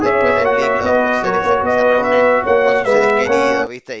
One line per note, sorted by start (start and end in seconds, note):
0.00 0.21 C#4
0.00 0.41 G#4
0.00 0.83 C#5
0.00 0.44 E5
0.21 0.40 B3
0.40 0.80 A#3
0.40 2.84 F#4
0.40 0.61 F#5
0.61 0.82 E5
0.82 1.22 B3
0.82 1.23 B4
0.82 1.23 D#5
1.22 1.42 F#3
1.22 1.43 A#4
1.22 1.64 C#5
1.43 1.61 A#3
1.43 1.66 C#5
1.61 2.42 B3
1.61 2.43 B4
1.61 2.03 D#5
2.03 2.43 E5
2.43 2.85 A#3
2.43 2.83 C#5
2.43 2.84 F#5
2.83 3.26 G#3
2.83 3.25 B3
2.83 3.24 B4
2.83 3.25 E5
3.25 3.67 A#3
3.25 3.67 C#4
3.25 3.66 C#5
3.25 3.65 F#5